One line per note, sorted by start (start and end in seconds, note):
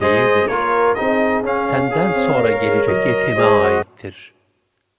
0.00 0.47 G#3
0.00 0.49 G#4
0.00 0.47 C5
0.00 0.47 D#5
0.47 0.96 A#3
0.47 0.96 F4
0.47 0.95 A#4
0.47 0.94 C#5
0.94 1.43 C4
0.94 1.43 D#4
0.94 1.91 G#4
0.94 1.42 D#5
1.43 2.15 C#4
1.43 1.90 C#4
1.43 2.86 F5
1.90 2.36 G#4
1.90 3.34 C#5
2.15 2.39 C4
2.36 3.32 A#4
2.43 2.63 A#3
2.63 2.87 G#3
2.86 3.36 F#3
2.86 3.82 D#5
3.34 3.83 G#3
3.34 3.60 G#4
3.34 3.82 C5
3.62 3.83 F#4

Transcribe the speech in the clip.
değildir. Senden sonra gelecek yetime aittir.